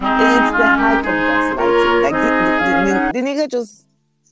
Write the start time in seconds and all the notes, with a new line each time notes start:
0.00 G#3 C4 D#4 G#4
0.52 C#4 F4
0.77 G4 A#4
1.02 D#4 G#4 C5
1.56 A#3 F4 A#4 C#5
2.08 C4 D#4 G#4 D#5
2.58 C#4 F5
2.88 D#4 F#5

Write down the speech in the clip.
it, it's the height of gaslighting. Like, the, the, the, the nigga just